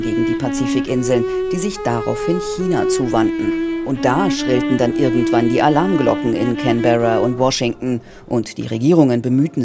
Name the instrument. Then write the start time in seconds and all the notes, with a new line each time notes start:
viola
0.00 E4
0.40 C#4
0.86 F#4
1.74 G#4
2.59 F#4
3.03 E4
3.96 C#4
4.37 D4
4.80 E4
5.67 D4
6.35 C#4
6.55 D4
6.77 E4
6.99 F#4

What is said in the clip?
gegen die Pazifikinseln, die sich daraufhin China zuwandten. Und da schrillten dann irgendwann die Alarmglocken in Canberra und Washington und die Regierungen bemühten